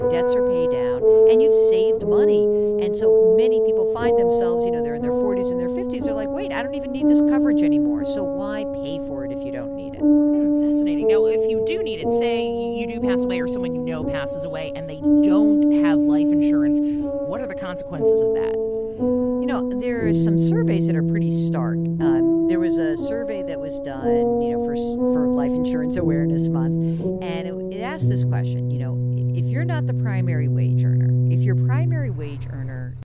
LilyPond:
\new Staff \with { instrumentName = "tuba" } { \time 4/4 \tempo 4 = 60 b4 a4 gis4 a4 | ais4 b4 cis'4 d'4 | cis'2 d'4 a4 | ais4 b4 cis'4 d'4~ |
d'4 cis'4 a4 b4 | e2 e'4 cis'4 | ais4 b4 e4 fis4 | b,1 | }